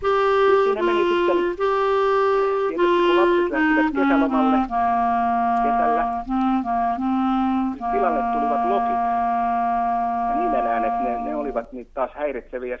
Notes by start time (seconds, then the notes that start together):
0.02 G4
0.77 F4
1.57 G4
2.74 F4
3.51 D#4
3.91 C#4
4.27 C4
4.69 A#3
6.25 C4
6.62 A#3
6.97 C4
7.78 A#3